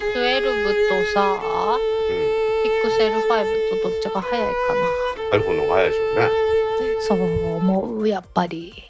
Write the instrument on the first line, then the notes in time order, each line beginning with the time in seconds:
violin
0.00 G#4
1.40 A4
4.22 B4
5.16 A4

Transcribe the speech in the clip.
12とさうん。ピクセル5とどっちが早いかな。iPhone の方が早いでしょうね そう思うやっぱり。